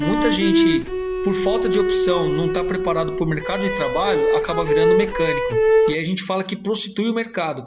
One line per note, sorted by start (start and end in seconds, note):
0.00 0.39 D4
0.39 0.82 E4
0.87 3.40 F#4
3.40 4.03 B4
4.03 4.46 A4
4.48 4.66 G#4
4.66 5.08 A4
5.11 5.51 B4
5.51 5.93 A4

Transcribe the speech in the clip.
Muita gente, por falta de opção, não está preparado para o mercado de trabalho, acaba virando mecânico. E aí a gente fala que prostitui o mercado.